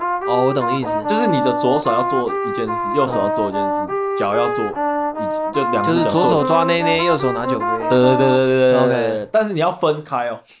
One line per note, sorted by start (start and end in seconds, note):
0.00 0.21 F4
0.21 0.60 G4
0.60 0.80 F4
0.84 1.03 D#4
1.03 1.84 D4
1.84 2.25 F4
2.28 2.67 G4
2.67 3.08 F4
3.11 3.51 D#4
3.51 3.88 D4
3.88 4.29 G4
4.31 4.72 G#4
4.74 5.14 D4
5.14 5.53 D#4
5.53 5.95 F4
5.96 6.15 D#4
6.15 6.35 D4
6.37 6.78 C4
6.78 6.98 D4
6.98 7.18 F4
7.19 7.39 G4
7.42 7.59 C4
7.59 7.80 F4
7.81 8.00 D#4
8.00 8.41 D4